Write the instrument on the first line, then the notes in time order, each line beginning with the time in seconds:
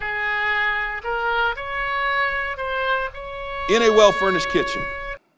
oboe
0.00 G#4
1.03 A#4
1.56 C#5
2.57 C5
3.13 C#5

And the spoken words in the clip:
In a well furnished kitchen,